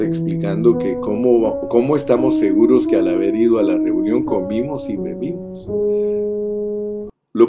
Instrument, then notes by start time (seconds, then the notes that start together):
tuba
0.00 E3
0.71 B3
1.43 C#4
2.14 D#4
2.84 E4
3.54 D#4
4.26 C#4
4.95 F#3
5.67 G#3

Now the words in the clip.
explicando que cómo, cómo estamos seguros que al haber ido a la reunión comimos y bebimos. Lo